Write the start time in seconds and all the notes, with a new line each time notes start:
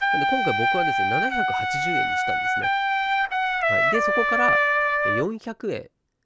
0.00 G5
1.30 F#5
2.62 G5
3.31 F#5
3.62 E5
3.93 D5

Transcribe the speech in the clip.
なんで今回僕はですね、780円にしたんですね。はい。で、そこから 400円、